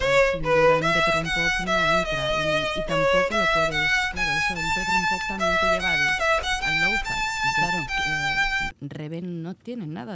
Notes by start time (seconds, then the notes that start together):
0.00 C#5
0.44 B4
0.81 E5
1.24 F#5
1.66 E5
2.04 D#5
2.89 C#5
3.31 E5
3.71 F#5
4.16 G#5
4.55 A5
5.39 E5
5.79 F#5
6.19 E5
6.43 F#5
6.61 G5
7.05 A5
7.88 G5